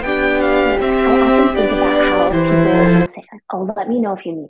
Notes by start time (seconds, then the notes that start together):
0.00 B3 D4 G4 G5
0.40 F5
0.78 C4 E5
1.54 B3 D4 D5
2.31 E3 E4 C5
2.70 F3 A4